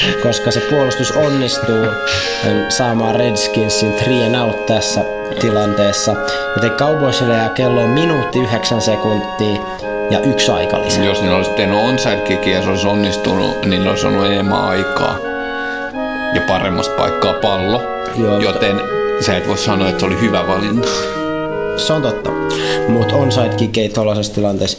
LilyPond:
<<
  \new Staff \with { instrumentName = "oboe" } { \time 4/4 \tempo 4 = 81 dis''2 f''4 g''4 | gis''2.~ gis''16 dis''8.~ | dis''16 f''4 fis''4 gis''4 ais''8.~ | ais''4~ ais''16 gis''2~ gis''8.~ |
gis''2~ gis''8 dis''4 f''8~ | f''8 fis''4 gis''4 e''4 fis''8 | e''8 dis''2 fis''8 cis''4 | dis''4 b'4 ais'8 gis'4. | }
  \new Staff \with { instrumentName = "clarinet" } { \time 4/4 c''2 cis''2 | c''1~ | c''16 cis''2 b'4 cis''8.~ | cis''4~ cis''16 c''2~ c''8.~ |
c''2.~ c''8 cis''8~ | cis''4. dis''4 cis''4.~ | cis''8 b'2.~ b'8 | ais'4. gis'8 g'4 dis'4 | }
  \new Staff \with { instrumentName = "trombone" } { \time 4/4 gis'2. ais'4 | dis'2.~ dis'16 gis'8.~ | gis'4~ gis'16 cis'4 f'4 fis'8.~ | fis'4~ fis'16 dis'2~ dis'8.~ |
dis'2~ dis'8 gis'4.~ | gis'8 cis'4 dis'4 gis'4 fis'8~ | fis'4. gis'2~ gis'8 | dis'2 cis'8 b4. | }
  \new Staff \with { instrumentName = "tuba" } { \time 4/4 gis2 cis'4 ais4 | gis1~ | gis16 cis'4 ais4 gis4 fis8.~ | fis4~ fis16 gis2~ gis8.~ |
gis2.~ gis8 cis'8~ | cis'8 ais4 c'4 cis'8 b8 ais8~ | ais8 b8 ais8 gis8 fis8 f4. | g8 dis8 gis4 dis4 gis,4 | }
>>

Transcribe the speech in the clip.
koska se puolustus onnistuu saamaan Redskinsin three and out tässä tilanteessa. Joten Cowboysille jää kello on minuutti yhdeksän sekuntia ja yksi aika lisää. Jos niillä olisi tehnyt onside kickin ja se olisi onnistunut, niin olisi ollut enemmän aikaa ja paremmasta paikkaa pallo. Joo, joten mutta sä et voi sanoa, että se oli hyvä valinta. Se on totta. Mutta onside kick ei tuollaisessa tilanteessa